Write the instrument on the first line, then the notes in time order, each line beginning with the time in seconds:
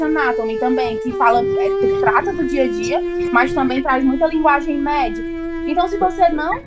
viola
0.00 A4
1.10 G4
2.20 F4
3.88 E4